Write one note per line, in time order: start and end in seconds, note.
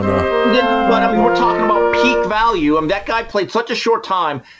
0.00 0.29 C4
0.00 0.56 G4
0.00 1.16 C5
0.00 0.56 D#5
0.29 0.58 A#3
0.56 0.84 A3
0.56 1.11 C4
0.56 1.42 F5
0.84 1.12 G3
1.11 1.69 F3
1.11 2.27 F4
1.11 1.44 A#4
1.43 1.73 A4
1.43 1.72 D#5
1.72 2.30 A#3
1.72 2.30 A#4
1.72 2.31 D5